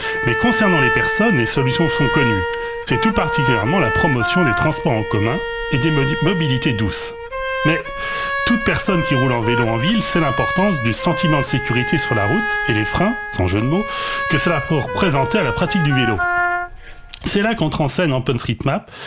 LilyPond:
\new Staff \with { instrumentName = "oboe" } { \time 4/4 \tempo 4 = 115 a'2. ais'4~ | ais'4. a'8 ais'4 a'4 | f'4 ais'2.~ | ais'2 c''4 cis''4~ |
cis''4 c''4 ais'8 c''8 cis''4~ | cis''4 c''4 gis'2~ | gis'2 cis''2~ | cis''8 b'8 ais'4 gis'8 fis'8 f'4 | }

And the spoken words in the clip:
mais concernant les personnes, les solutions sont connues. C'est tout particulièrement la promotion des transports en commun et des mobilités douces. Mais toute personne qui roule en vélo en ville sait l'importance du sentiment de sécurité sur la route et les freins, sans jeu de mots, que cela peut représenter à la pratique du vélo. C'est là qu'entre en scène OpenStreetMap,